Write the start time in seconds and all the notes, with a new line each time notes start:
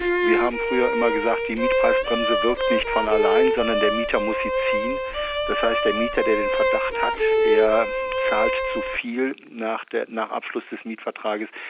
0.00 F4
0.51 A#4
1.57 C5
2.04 D5
2.56 C5
2.83 A#4
3.09 A4
3.57 D5
4.11 C5
5.13 D5
6.14 C5
6.90 A#4
7.18 A4
7.68 C5